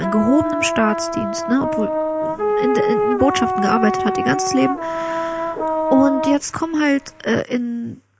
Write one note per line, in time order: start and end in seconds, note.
0.00 1.59 E4
1.59 2.38 D#4
2.38 3.18 G#4
3.18 4.76 F#4
4.76 5.56 E4
5.59 6.39 D#4